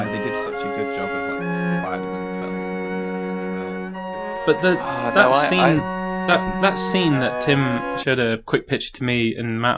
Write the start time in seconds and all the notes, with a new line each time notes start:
0.00 C4 D#4 G#4 D#5
0.48 C#4 F5
1.38 F3 G#5
1.83 F#3 A#4 F#5
3.92 F#4 C#5 A#5
4.15 G#3
4.36 A#3
4.61 B3
4.81 C#4 F4 G#5
5.73 F#3 F#4 A#5
6.68 A#4
7.09 B3 D#5 G#5
7.58 C#4 F4 C#5
7.80 B4